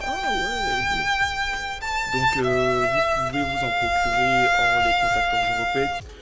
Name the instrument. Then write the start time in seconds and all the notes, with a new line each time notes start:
violin
0.00 G5
1.81 A5
2.43 E5
3.32 F5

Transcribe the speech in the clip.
Ah ouais, lourd. Donc euh, vous pouvez vous en procurer en les contactant. Je répète,